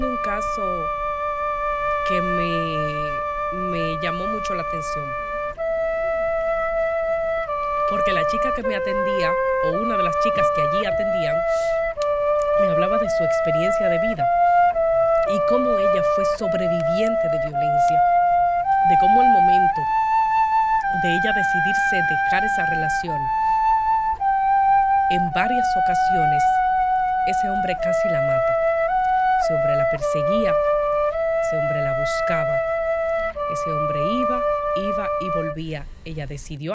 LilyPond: \new Staff \with { instrumentName = "flute" } { \time 4/4 \tempo 4 = 54 d''1~ | d''4 e''4.~ e''16 d''4 c''16~ | c''8. d''4 e''4 d''4 e''16~ | e''8. f''8 e''8 d''4 e''4 f''16~ |
f''8. g''4 a''4 g''4~ g''16~ | g''8. a''4 g''4 fis''4~ fis''16~ | fis''4 e''4 fis''8 e''8 d''4 | e''2 d''2 | }